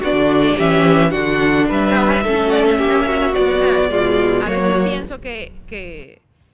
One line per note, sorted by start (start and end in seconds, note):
0.00 0.12 B3
0.00 0.59 D4
0.00 0.56 F#4
0.00 0.59 D5
0.12 0.54 D3
0.56 1.14 E3
0.56 1.10 C#4
0.56 1.11 G4
0.56 1.11 E5
1.10 1.70 D3
1.10 2.21 D4
1.10 1.67 F#4
1.10 1.66 F#5
1.68 2.25 G3
1.68 2.24 B4
1.68 2.51 E5
2.24 2.78 A3
2.24 3.33 C#4
2.24 2.78 A4
2.51 2.65 D5
2.66 3.34 E5
2.78 3.34 A#3
2.78 3.06 G4
3.07 3.90 F#4
3.33 3.88 F#3
3.33 3.92 B3
3.33 4.45 D5
3.89 4.44 B2
3.89 4.44 G#3
3.89 4.46 F4
4.44 5.00 F#3
4.44 5.00 A#3
4.44 5.03 F#4
4.44 5.01 C#5